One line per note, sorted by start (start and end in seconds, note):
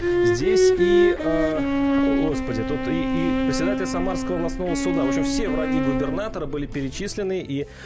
0.00 0.39 F4
0.40 0.77 F#4
0.77 1.15 F4
1.18 1.55 D#4
1.55 2.31 C#4
2.31 4.64 C4
4.67 5.44 C#4
5.44 6.22 C4